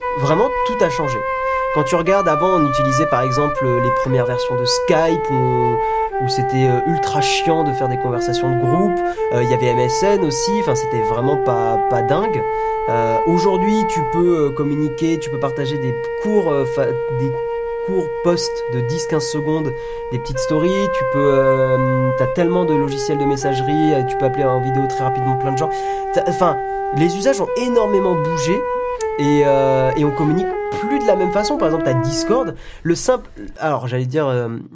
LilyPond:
\new Staff \with { instrumentName = "flute" } { \time 4/4 \tempo 4 = 59 b'4 c''4 d''4. c''8 | b'4 a'4 g'2 | f'4 a'4 ais'8 a'8 g'4 | a'2 ais'2~ |
ais'1 | c''2 ais'8 gis'8 g'4~ | g'2. b'4~ | b'8 a'4 gis'16 fis'16 gis'4 e'4 | }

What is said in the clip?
Vraiment, tout a changé. Quand tu regardes, avant, on utilisait par exemple les premières versions de Skype où, c'était euh, ultra chiant de faire des conversations de groupe. Euh, il y avait MSN aussi, enfin, c'était vraiment pas, pas dingue. Aujourd'hui, tu peux communiquer, tu peux partager des cours, courts posts de 10-15 secondes, des petites stories, tu peux, euh, as tellement de logiciels de messagerie, euh, tu peux appeler en vidéo très rapidement plein de gens. Enfin, les usages ont énormément bougé et, euh, et, on communique plus de la même façon. Par exemple, tu as Discord, le simple, alors j'allais dire